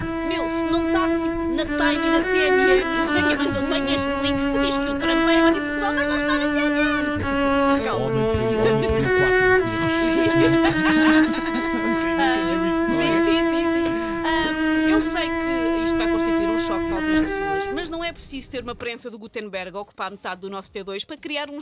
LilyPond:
\new Staff \with { instrumentName = "cello" } { \time 4/4 \tempo 4 = 108 e'2. d'8 e'8 | fis'4 e'8 d'8 cis'2~ | cis'4 e'4 d'2~ | d'4 cis'4 a2~ |
a16 fis'4 e'2 dis'8.~ | dis'16 e'2.~ e'8.~ | e'2 dis'4 e'4~ | e'2~ e'8 dis'8 g'4 | }